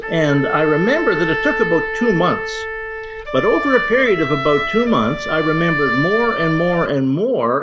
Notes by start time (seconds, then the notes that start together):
0.01 A4
3.25 D5
4.05 E5
4.86 D5